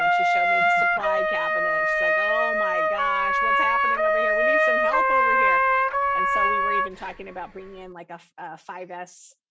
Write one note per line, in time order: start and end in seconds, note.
0.00 0.98 F5
1.02 2.97 D#5
2.97 3.95 C#5
3.96 4.92 D#5
4.92 5.90 C5
5.92 6.90 C#5